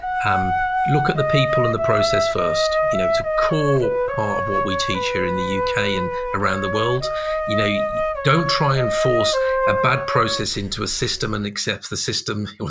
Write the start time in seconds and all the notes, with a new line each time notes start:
0.00 F#5
1.15 D#5
1.76 E5
2.35 D#5
2.93 E5
3.23 D#5
3.49 C#5
3.80 B4
4.08 C#5
4.94 B4
6.41 C#5
7.00 D#5
8.15 C#5
8.75 D#5
9.33 C5
9.89 C#5